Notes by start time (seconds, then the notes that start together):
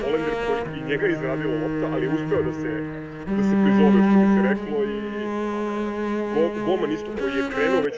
0.00 A#3
0.66 D#3
3.26 G3
4.55 G#3
7.19 C#4
7.51 C4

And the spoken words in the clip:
Holender koji i njega je iznenadila lopta, ali je uspeo da se da se prizove što bi se reklo i Go, Goman isto koji je krenuo već